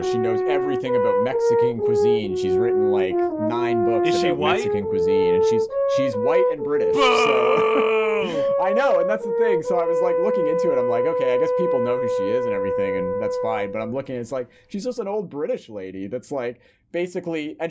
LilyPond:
\new Staff \with { instrumentName = "horn" } { \time 4/4 \tempo 4 = 137 fis'2 b'4 ais'4 | gis'4 fis'2 f'8 dis'8 | f'2 fis'8 gis'8 a'4~ | a'4 cis''4 b'4 a'4~ |
a'2. cis''4~ | cis''4 ais'4 b'2~ | b'1~ | b'1 | }